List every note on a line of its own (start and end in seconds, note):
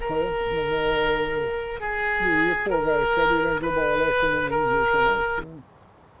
0.00 1.80 A#4
1.80 2.69 G#4
2.69 3.60 A#4
3.62 4.50 B4
4.50 5.41 A#4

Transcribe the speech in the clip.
skönt men eh, vi är ju påverkade i den globala ekonomin hur som helst.